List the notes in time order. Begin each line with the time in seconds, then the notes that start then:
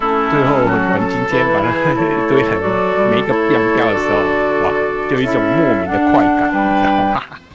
0.00 A3 C#4 E4 A4
0.31 G#3
0.63 F#3 F#4
0.99 A4
1.29 E3 E4 B4
1.62 G#4
1.95 A3 A4 C#5
2.60 F#3 F#4 D5
2.96 G3
3.27 A3 E4 C#5
3.89 D3 F#4 D5
5.22 C#4 E4 E5
5.85 D4 F#5
6.51 G3 B4 G5